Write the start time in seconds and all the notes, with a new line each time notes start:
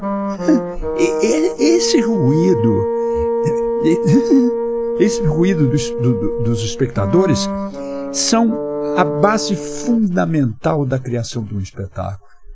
0.00 G3
0.36 F3
0.80 D#3
1.56 A#3
6.95 G3
7.70 C#3
8.45 D3